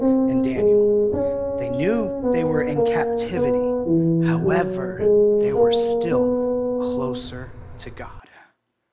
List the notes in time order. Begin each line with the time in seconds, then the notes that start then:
0.00 C4
0.56 G#3
1.13 C#4
2.23 B3
2.75 A#3
3.35 B3
3.85 E3
4.42 F#3
4.99 G#3
5.54 A#3
6.10 B3